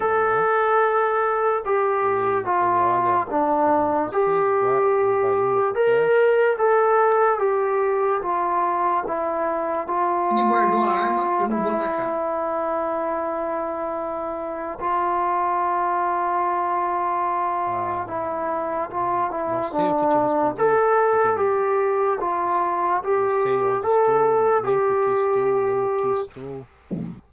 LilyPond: \new Staff \with { instrumentName = "trombone" } { \time 4/4 \tempo 4 = 73 a'2 g'4 f'4 | d'4 g'2 ais'4 | a'4 g'4 f'4 e'4 | f'2 e'2~ |
e'2 f'2~ | f'2 e'4 f'8 e'8 | d'4 a'4 g'4 f'4 | g'4 a'4 g'2 | }